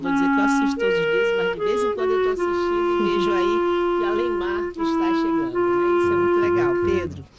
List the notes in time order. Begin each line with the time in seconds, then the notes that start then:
0.00 C#4
0.77 A#4
1.56 G#4
1.95 F#4
2.35 F4
4.75 E4
5.51 F4